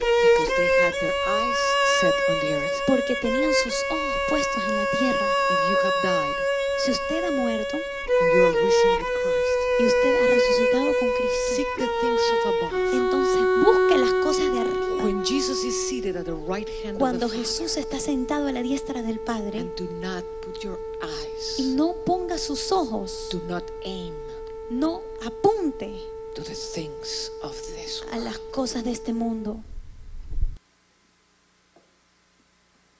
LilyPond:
\new Staff \with { instrumentName = "violin" } { \time 4/4 \tempo 4 = 65 ais'8 c''8 cis''2~ cis''8 c''8 | cis''1~ | cis''8. b'8 ais'8 b'2~ b'16~ | b'8. ais'4 fis'2~ fis'16~ |
fis'4.~ fis'16 a'2~ a'16~ | a'1~ | a'1~ | a'1 | }